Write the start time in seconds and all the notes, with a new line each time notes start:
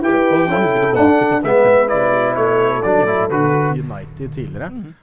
0.00 E4 G4 B4 G5
0.47 C#4 E4 A4
0.95 D4 F#5
1.41 G#3 B3 B4 E5
1.87 E4 D5
2.35 A3 A4 C#5
2.82 F#3 D4 D5
3.06 E4
3.30 D3 F#4 B4